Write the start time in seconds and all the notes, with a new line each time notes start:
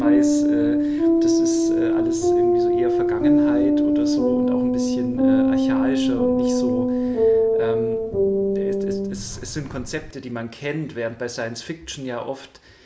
0.00 D4
0.97 E4
2.21 F4
3.20 D4
4.17 B3
5.16 C4
6.17 B3
7.14 A3
8.12 G3